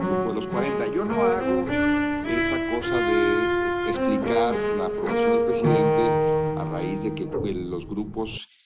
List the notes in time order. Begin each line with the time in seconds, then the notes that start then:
0.00 F#3
0.54 G#3
1.11 A#3
1.39 C4
1.68 D4
2.24 E4
2.82 F4
3.94 C4
4.26 A#3
4.51 G#3
5.09 A#3
5.64 D#3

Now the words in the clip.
grupo de los 40. Yo no hago esa cosa de eh, explicar la aprobación del presidente a raíz de que eh, los grupos